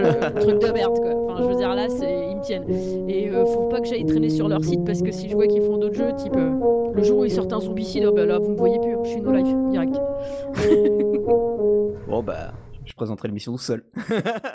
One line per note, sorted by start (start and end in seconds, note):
0.00 0.33 A#3
0.33 0.66 G#3
0.69 1.35 A#3
1.37 1.98 B3
1.98 2.64 C#4
2.67 3.32 F#3
3.32 3.98 A#3
3.99 4.65 D#3
4.66 4.99 F3
4.99 5.29 F#3
5.29 5.95 G#3
5.97 6.30 C#4
6.31 6.61 C4
6.61 6.94 A#3
6.95 7.28 G#3
7.29 7.94 F#3
7.94 8.58 G#3
8.58 9.24 A#3
9.25 9.91 C4
9.91 10.56 C#4
10.57 11.23 G#3
11.26 11.57 A#3
11.57 11.90 G#3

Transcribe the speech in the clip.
Le, le truc de merde, quoi. Enfin, je veux dire, là, c'est, ils me tiennent. Et euh, faut pas que j'aille traîner sur leur site parce que si je vois qu'ils font d'autres jeux, type euh, le jour où ils sortent un zombicide, oh, bah là, vous me voyez plus, hein, je suis no life, direct. Bon, bah, je présenterai l'émission tout seul.